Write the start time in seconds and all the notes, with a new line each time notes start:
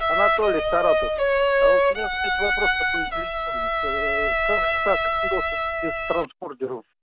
0.00 E5
0.42 D#5
1.18 C#5
1.94 F#5
3.11 E5